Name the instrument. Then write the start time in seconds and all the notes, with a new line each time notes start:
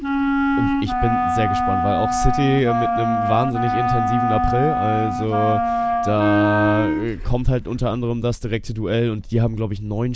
clarinet
0.00 C#4
0.85 B3
2.64 A#3
3.51 B3
5.28 A#3
6.16 D#4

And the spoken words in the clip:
Oh, ich bin sehr gespannt, weil auch City äh, mit einem wahnsinnig intensiven April, also da äh, kommt halt unter anderem das direkte Duell und die haben, glaube ich, neun